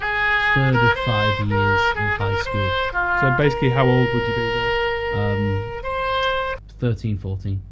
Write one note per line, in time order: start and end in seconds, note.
0.00 0.73 G#4
0.73 0.95 A#4
0.95 1.44 C5
1.50 1.95 A#4
1.95 2.19 G#4
2.19 2.43 A#4
2.45 2.92 C5
2.92 3.41 F4
3.41 5.83 A#4
5.83 6.56 C5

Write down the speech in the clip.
third of five years of high school. So basically, how old would you be there? Um, 13, 14.